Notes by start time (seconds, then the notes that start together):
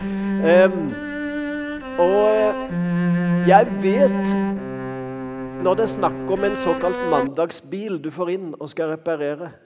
0.00 G3
0.89 D4
1.80 C4
2.69 F3
3.67 G3
4.56 C3
6.36 C4
6.81 B3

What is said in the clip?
Um, og eh, jeg vet når det er snakk om en såkalt mandagsbil du får inn og skal reparere.